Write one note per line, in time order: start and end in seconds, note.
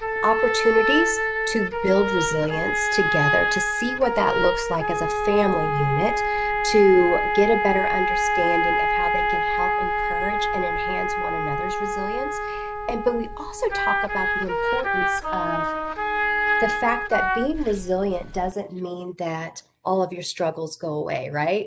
0.00 1.71 A4
1.71 2.47 A#4
2.49 4.01 G#4
4.01 4.77 A#4
4.78 13.70 G#4
13.70 14.07 G4
14.07 14.45 G#4
14.47 14.83 A#4
14.83 15.21 G4
15.21 15.96 D#4
15.96 17.10 G#4
17.10 17.48 F#4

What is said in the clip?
opportunities to build resilience together, to see what that looks like as a family unit, to get a better understanding of how they can help encourage and enhance one another's resilience. And but we also talk about the importance of the fact that being resilient doesn't mean that all of your struggles go away, right?